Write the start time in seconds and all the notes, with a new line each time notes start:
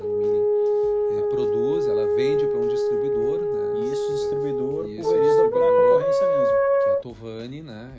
0.00 G#4
5.03 A4
5.51 B4
6.00 C#5